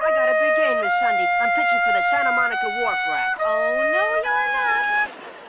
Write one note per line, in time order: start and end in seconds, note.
0.00 0.82 D#5
0.82 2.51 F5
2.51 3.35 F#5
3.38 4.23 D#5
4.23 5.06 G#5